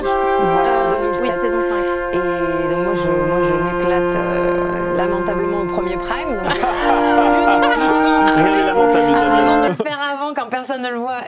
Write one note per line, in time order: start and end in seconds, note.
0.00 0.99 E4
0.00 0.97 G4
0.00 6.78 C5
0.00 0.98 G5
0.98 7.75 F4
0.98 2.91 F4
0.98 6.79 A5
2.91 5.81 F3
5.82 6.79 F4
6.79 7.76 D4
6.79 9.22 A#4
6.79 7.75 F5
7.76 8.72 D#4
7.76 8.73 G5
8.73 9.21 A#3
8.73 9.68 D4
8.73 9.68 F5
9.22 9.68 A3
9.22 9.68 C5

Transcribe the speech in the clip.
5. Voilà, Euh, 2007. Oui, saison 5. Et donc moi je, moi, je m'éclate euh, au premier prime. Donc, euh, au lieu de le faire avant. Rien n'est lamentable, Ah, Isabelle. Avant de le faire avant, quand personne ne le voit.